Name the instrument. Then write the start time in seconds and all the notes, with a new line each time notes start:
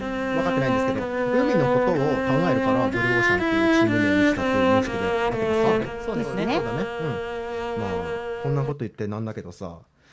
cello
0.00 C4
0.98 B3
1.96 C4
2.93 F4
3.38 E4
3.87 D4
4.35 C4
4.86 A#3
5.32 A3
5.84 A#3